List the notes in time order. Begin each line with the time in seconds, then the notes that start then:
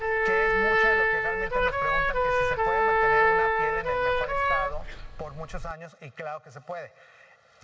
0.00 A4
1.51 B4
1.71 C#5
2.14 B4
2.57 A4
3.84 B4
4.27 C#5